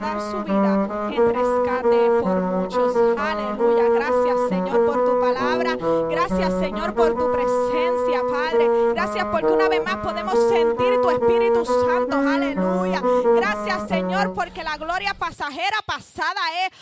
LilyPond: \new Staff \with { instrumentName = "bassoon" } { \time 4/4 \tempo 4 = 134 gis4 g4 gis8 ais8 b4 | ais4 fis4 b8 ais8 gis4 | ais4 b4 fis8 ais8 b4 | b,4 e4 fis4 gis8 ais8 |
b2. ais4 | gis4 dis4 gis4 ais4 | b4 ais4 b4 cis'4 | fis4 b8 ais8 gis4 fis4 | }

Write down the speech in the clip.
dar su vida en rescate por muchos. Aleluya. Gracias Señor por tu palabra. Gracias Señor por tu presencia, Padre. Gracias porque una vez más podemos sentir tu Espíritu Santo. Aleluya. Gracias Señor porque la gloria pasajera pasada es.